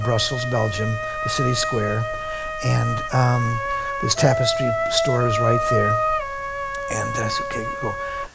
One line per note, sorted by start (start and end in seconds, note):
0.00 3.10 D#5
3.10 4.14 C#5
4.15 5.18 E5
5.18 6.19 D#5
6.19 8.26 C#5